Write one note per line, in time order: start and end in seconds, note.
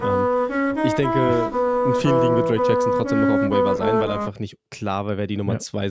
0.00 0.48 B3
0.48 0.73 C#4
0.75 1.00 D#4
1.02 1.51 E4
1.51 2.02 B3
2.03 2.53 E3
2.55 3.03 B3
3.03 3.50 C#4
3.50 3.75 B3
3.80 4.05 A3
4.05 4.28 G#3